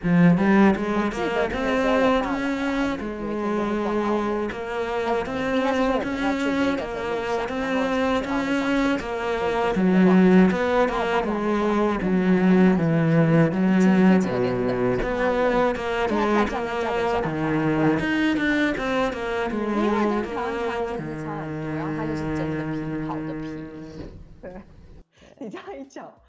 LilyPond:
\new Staff \with { instrumentName = "cello" } { \time 4/4 \tempo 4 = 80 f8 g8 gis8 ais8 c'4 cis'4 | gis2 ais4 c'4 | cis'4 ais4 c'4 cis'4 | ais4 fis4 b8 ais8 gis4 |
fis4 e4 fis4 b,4 | b4 ais8 gis8 ais4 dis4 | dis'8 d'8 c'8 ais8 gis4 ais4 | dis1 | }